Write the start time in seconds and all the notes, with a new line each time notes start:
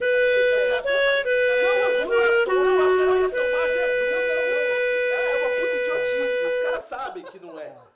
0.00 B4
0.84 C#5
1.24 B4
2.08 A#4
2.46 F#4
3.31 B4